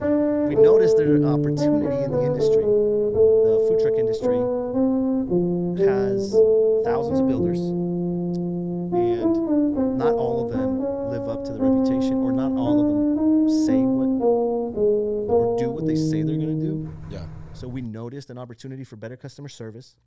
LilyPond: \new Staff \with { instrumentName = "tuba" } { \time 4/4 \tempo 4 = 114 d'4 a4 d4 d'8 cis'8 | b8 a8 gis4 a2 | b4 c'4 f4 g4 | a4 ais8 c'8 f2~ |
f4 f'8 e'8 d'8 c'8 ais4 | c'8 cis'4. c'2 | d'4 dis'4 c'4 ais4 | gis4 ais4 dis2 | }